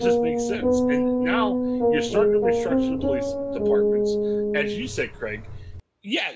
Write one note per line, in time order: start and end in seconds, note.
0.00 0.59 A#3
0.62 1.80 B3
1.80 2.10 A#3
2.12 2.42 G#3
2.42 2.68 A#3
2.68 2.98 C4
3.01 3.58 C#4
3.58 4.77 G#3